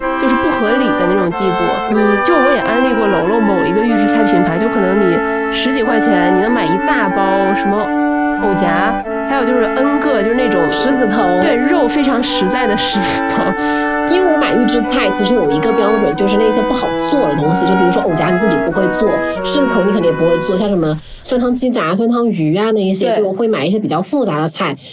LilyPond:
<<
  \new Staff \with { instrumentName = "flute" } { \time 4/4 \tempo 4 = 93 c''4 d''4 fis''4 g''4~ | g''4 a''4 f''4 e''4~ | e''4 fis''4 a''4 g''4 | fis''4 g''4 e''2 |
fis''2. g''4~ | g''4 fis''2.~ | fis''2 gis''4 fis''4 | e''4 dis''4 cis''4 b'4 | }
  \new Staff \with { instrumentName = "oboe" } { \time 4/4 g'2 c''4 d''4 | c''8 ais'8 a'2.~ | a'1~ | a'4 b'4 a'2~ |
a'2. b'4 | a'2. b'4 | cis''4 b'2 ais'4 | gis'4 fis'8 gis'8 ais'4 b'4 | }
  \new Staff \with { instrumentName = "clarinet" } { \time 4/4 e'4 d'4 a'4 g'8 f'8 | e'2 d'4 cis'4~ | cis'4 d'4 e'8 d'8 e'4 | d'2 cis'2 |
d'1 | e'4 d'2. | cis'4 dis'4 e'8 dis'8 cis'4 | b8 cis'8 dis'8 e'8 fis'2 | }
  \new Staff \with { instrumentName = "bassoon" } { \time 4/4 c'4 b4 a4 b4 | c'4 cis'4 d'4 a4~ | a4 d'4 cis'2 | d'4 g4 a2 |
d2 d'8 cis'8 b4 | cis'4 d'2 b4 | ais4 b4 e4 fis4 | gis8 ais8 b4 fis4 b,4 | }
>>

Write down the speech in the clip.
就是不合理的那种地步，嗯，就我也安利过楼楼某一个预制菜品牌，就可能你十几块钱你能买一大包什么 藕夹，还有就是 N 个就是那种狮子头，对，肉非常实在的狮子头。因为我买预制菜其实有一个标准，就是那些不好做的东西，就比如说藕夹你自己不会做，狮子头你肯定也不会做，像什么酸汤鸡杂、酸汤鱼啊那一些，就会买一些比较复杂的菜。